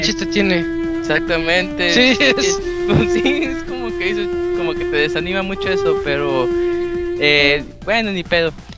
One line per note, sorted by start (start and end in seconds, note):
0.00 1.55 E4
1.55 2.07 D4
2.09 2.62 G4
2.62 3.41 F4
3.42 3.66 E4
3.66 5.50 F4
5.54 6.04 G4
6.04 7.36 F4
7.37 7.63 D4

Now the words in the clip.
chiste tiene? exactamente. Sí, es, sí, es como que eso, como que te desanima mucho eso, pero eh, bueno, ni pedo.